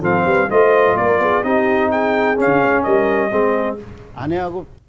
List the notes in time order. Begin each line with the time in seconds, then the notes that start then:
0.00 F3 C4 A4 F5
0.24 G3 B4
0.49 A3 F4 C5 D#5
0.96 A#3 A#4 D5
1.19 B3 G#4
1.43 C4 D#4 G4 D#5
1.90 G#4 G5
2.36 C#4 F5
2.83 G3 A#4 D#5
3.30 G#3 C4 G#4